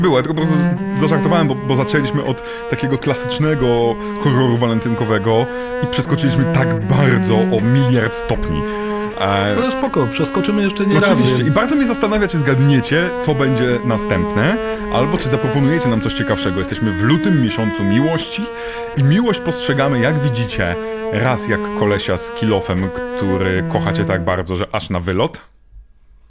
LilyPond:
\new Staff \with { instrumentName = "cello" } { \time 4/4 \tempo 4 = 79 dis8 f8 g4 gis4 ais4 | b8 ais8 gis4 ais4 b4 | e4 fis4 b8 ais8 gis4 | ais8 c'8 cis'4 gis4 cis'4 |
ais4 b8 a8 gis4 a8 gis8 | a8 b8 cis'4 dis'4 e'4 | ais4 b2 a4 | gis4 ais4 b4 e4 | }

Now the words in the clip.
było. Ja tylko po prostu zażartowałem, bo, bo zaczęliśmy od takiego klasycznego horroru walentynkowego i przeskoczyliśmy tak bardzo o miliard stopni. Ale spoko, przeskoczymy jeszcze nie Oczywiście. raz. Więc... I bardzo mnie zastanawia, czy zgadniecie, co będzie następne, albo czy zaproponujecie nam coś ciekawszego. Jesteśmy w lutym miesiącu miłości i miłość postrzegamy, jak widzicie, raz jak kolesia z kilofem, który kochacie tak bardzo, że aż na wylot,